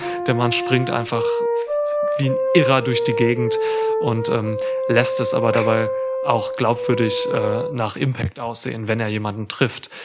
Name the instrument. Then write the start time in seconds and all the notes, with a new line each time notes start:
horn
0.00 F4
1.11 A#4
1.67 D5
2.23 C5
2.79 A#4
3.34 A4
4.14 A#4
4.43 C5
6.67 B4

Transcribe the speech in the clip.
der Mann springt einfach wie ein Irrer durch die Gegend und ähm, lässt es aber dabei auch glaubwürdig äh, nach Impact aussehen, wenn er jemanden trifft.